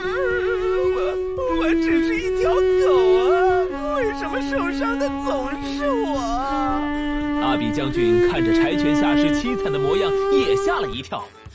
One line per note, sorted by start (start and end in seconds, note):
0.00 1.47 F#4
1.48 2.21 E4
2.21 3.69 F#4
3.70 6.47 C#4
6.49 7.95 D4
7.95 8.32 F4
8.35 8.69 E4
8.69 9.43 D4
9.44 10.92 G4